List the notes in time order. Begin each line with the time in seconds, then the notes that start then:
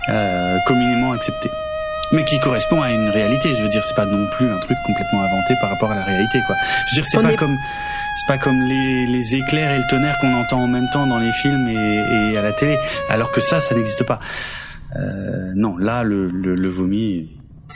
0.00 F5
1.14 D#5
4.67 F5
5.84 G5
7.04 G#5
9.39 F5
10.57 F#5
11.74 F5
12.33 D#5
12.93 C#5